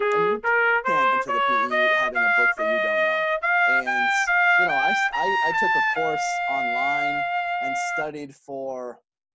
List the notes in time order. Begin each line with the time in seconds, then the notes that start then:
0.00 G#4
0.43 A#4
0.84 C5
1.27 C#5
1.69 D#5
2.14 F5
2.57 D#5
3.41 F5
3.85 G5
4.26 F5
4.68 G5
5.12 A#5
5.53 A5
5.95 F5